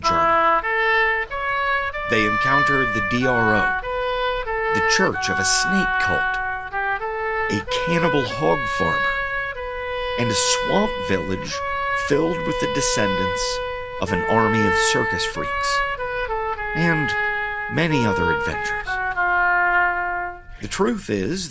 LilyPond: \new Staff \with { instrumentName = "oboe" } { \time 4/4 \tempo 4 = 94 e'4 a'4 cis''4 d''4~ | d''4 fis'4 b'4 a'4 | fis'2~ fis'8 g'8 a'4 | b'4 cis''2 b'4~ |
b'2 cis''4 b'4~ | b'2 a'2 | cis''4 b'8 a'8 gis'2 | ais'4 gis'8 fis'8 f'2 | }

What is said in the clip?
journal. They encountered the DRO, the church of a snake cult, a cannibal hog farmer, and a swamp village filled with the descendants of an army of circus freaks, and many other adventures. The truth is